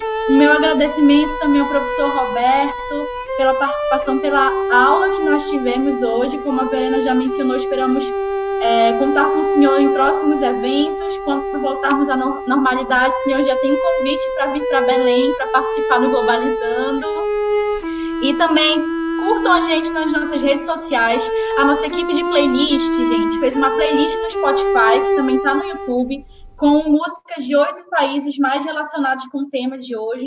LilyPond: \new Staff \with { instrumentName = "violin" } { \time 4/4 \tempo 4 = 74 a'4 b'2. | c''8 d''8 g'2. | a'4 g'2.~ | g'1 |
c''2 b'4 a'4~ | a'4 gis'4 e'2~ | e'2 a'4 f'4 | e'4 a'4 g'2 | }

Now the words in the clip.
O meu agradecimento também ao professor Roberto pela participação, pela aula que nós tivemos hoje. Como a Verena já mencionou, esperamos é, contar com o senhor em próximos eventos. Quando voltarmos à normalidade, o senhor já tem um convite para vir para Belém, para participar do Globalizando. E também curtam a gente nas nossas redes sociais. A nossa equipe de playlist, gente, fez uma playlist no Spotify, que também está no YouTube, com músicas de oito países mais relacionados com o tema de hoje.